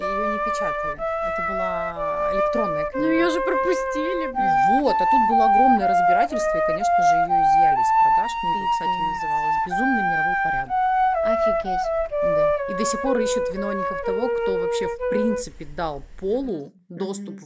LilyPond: \new Staff \with { instrumentName = "flute" } { \time 4/4 \tempo 4 = 124 d''2 e''2 | d''2 c''2~ | c''4 g''4 a''4 g''4 | f''4 dis''4 f''4 g''4 |
a''4 ais''2 a''4 | g''2 fis''4 e''4 | fis''8 e''8 d''4 cis''4 b'4 | cis''4 ais'2 b'4 | }